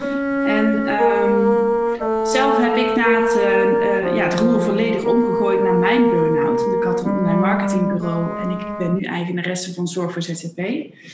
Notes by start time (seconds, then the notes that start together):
0.00 C#4
0.97 A#3
2.00 A3
3.03 A#3
4.00 F3
5.03 A#3
7.03 G3
8.00 G#3